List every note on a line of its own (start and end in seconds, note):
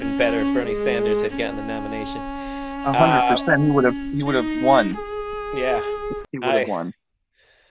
0.00 0.63 C#4
0.63 1.29 G#3
1.30 4.26 C#4
4.26 4.92 D#4
4.94 6.25 G#4